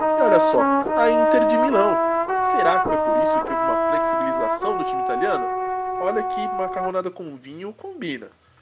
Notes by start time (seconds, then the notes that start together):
0.00 D#4
0.56 C#4
0.86 D#4
1.70 E4
2.28 F#4
2.87 D#4
3.46 E4
4.60 F#4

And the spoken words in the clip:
e olha só, a Inter de Milão. Será que foi por isso que houve uma flexibilização do time italiano? Olha que macarronada com vinho combina.